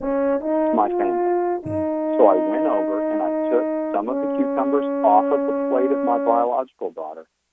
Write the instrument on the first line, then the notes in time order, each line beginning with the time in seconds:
horn
0.00 C#4
0.40 D#4
0.82 F4
1.63 D#4
4.05 C#4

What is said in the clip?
to my family. Mm. So I went over and I took some of the cucumbers off of the plate of my biological daughter